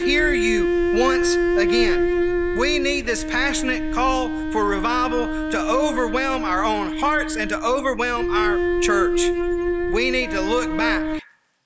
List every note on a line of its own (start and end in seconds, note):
0.00 3.03 F4
3.06 8.14 D#4
8.16 10.20 F4
10.20 11.19 D#4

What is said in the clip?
hear you once again. We need this passionate call for revival to overwhelm our own hearts and to overwhelm our church. We need to look back.